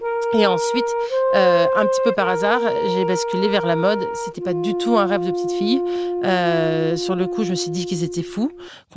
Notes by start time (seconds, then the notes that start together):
0.00 A#4
1.09 C5
2.17 A#4
4.33 F4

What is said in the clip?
Et ensuite, euh, un petit peu par hasard, j'ai basculé vers la mode. C'était pas du tout un rêve de petite fille. Euh, sur le coup, je me suis dit qu'ils étaient fous,